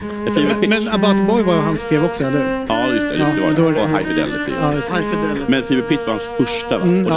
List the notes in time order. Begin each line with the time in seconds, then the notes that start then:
0.00 G#3
0.92 G3
1.38 G#3
1.76 A#3
2.22 C4
2.70 D4
3.14 D#4
3.58 D#3
4.03 D#4
4.29 D4
4.49 C4
4.72 A#3
4.91 G#3
5.38 A#3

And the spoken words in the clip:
Fever Men, men About a boy var ju han som skrev också, eller hur? Ja, just det. det, Ja, det var men då är det. det Och High Fidelity. Ja. High Fidelity. Men Fever Pitch var hans första va? Mm, och ja.